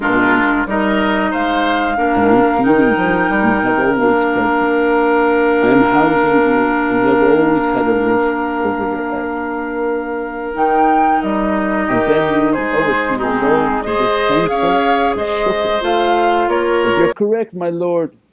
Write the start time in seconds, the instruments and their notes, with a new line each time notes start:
0.00 bassoon G#3, clarinet D4, oboe F4, flute A#4
0.66 bassoon G3, clarinet D#4, oboe A#4, flute D#5
1.30 bassoon G#3, oboe C5, flute F5
1.96 bassoon A#3, clarinet D4, oboe A#4
2.59 bassoon D#3, clarinet D#4, flute G5
2.96 bassoon F3
3.29 bassoon G3
3.64 bassoon D#3
3.94 bassoon A#3, clarinet D4, flute F5
10.54 bassoon D#3, clarinet D#4, flute G5
11.21 bassoon G3, flute D#5
11.86 bassoon D#3, oboe G4
12.52 bassoon G#3, oboe G#4, flute C5
13.18 clarinet C4, oboe D#4, flute G#4
13.81 clarinet G#4, oboe C5, flute D#5
14.48 bassoon C#4, oboe C#5, flute F5
15.14 bassoon G#3, oboe C5, flute D#5
15.80 bassoon A3, clarinet F4, flute F5
16.47 bassoon A#3, oboe A#4, flute C#5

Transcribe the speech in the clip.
always held you and I'm feeding you and I have always fed you. I am housing you and you have always had a roof over your head. And then you owe it to your Lord to be thankful and shukr that, you're correct my Lord,